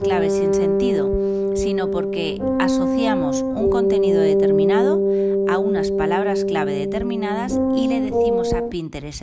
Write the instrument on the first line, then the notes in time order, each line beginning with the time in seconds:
tuba
0.00 G3
2.40 C4
3.58 G3
7.50 C4
8.10 A#3